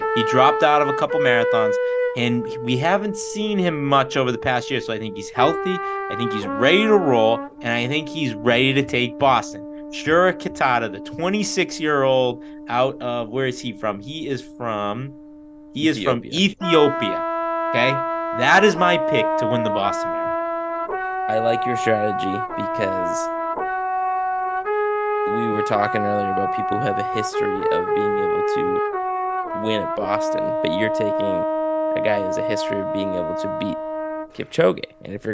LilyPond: \new Staff \with { instrumentName = "trombone" } { \time 4/4 \tempo 4 = 56 a'4 b'4 a'2~ | a'4 g'4 cis'4 d'4~ | d'1~ | d'2.~ d'8 e'8~ |
e'4. dis'4 e'4 fis'8~ | fis'4 e'4 fis'4 gis'4 | fis'4. gis'16 a'16 gis'4 fis'8 e'8 | dis'1 | }